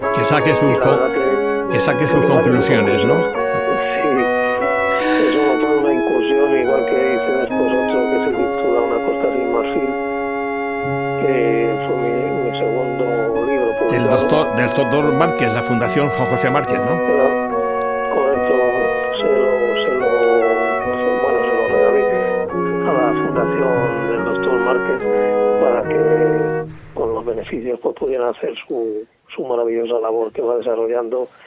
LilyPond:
<<
  \new Staff \with { instrumentName = "trumpet" } { \time 4/4 \tempo 4 = 72 cis''4 fis''4 gis''4 fis''4 | cis''4 dis''8 e''8 fis''4 gis''4 | fis''4 gis''8 fis''8 f''2~ | f''1 |
gis''2 fis''4 e''4 | dis''4 cis''4 dis''4 e''4 | fis''8 e''8 dis''2 cis''4 | b'4 ais'4 gis'4 fis'4 | }
  \new Staff \with { instrumentName = "horn" } { \time 4/4 gis'4 cis''4 b'4 ais'8 b'8 | cis''4 b'4. a'8 gis'4 | cis''4 gis'2.~ | gis'1 |
cis''2. ais'4 | b'4 cis''4 b'2 | cis''4 b'4. ais'8 gis'8 fis'8 | gis'8 f'8 fis'4 dis'2 | }
  \new Staff \with { instrumentName = "trombone" } { \time 4/4 e'8 dis'8 cis'2. | fis'2. e'4~ | e'4 dis'4 cis'2~ | cis'1~ |
cis'8 e'4. fis'2~ | fis'2. gis'4 | fis'2 b4 cis'4~ | cis'2 b4 ais4 | }
  \new Staff \with { instrumentName = "tuba" } { \time 4/4 cis'8 b8 ais8 gis8 fis8 f8 fis8 gis8 | ais4 b8 cis'8 dis'4 e'4 | ais4 c'4 cis'2~ | cis'4 cis2. |
cis'4 b4 ais4 fis4 | b4 ais4 b8 ais8 gis4 | ais4 b8 ais8 gis8 fis8 f8 dis8 | f8 cis8 fis4 gis4 dis4 | }
>>